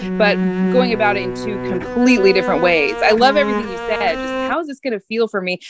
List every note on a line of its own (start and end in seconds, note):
0.00 0.89 F#3
0.89 1.80 B2
1.83 2.72 B3
2.72 3.18 A#3
3.18 3.63 G#3
3.63 4.09 A#3
4.10 4.53 C4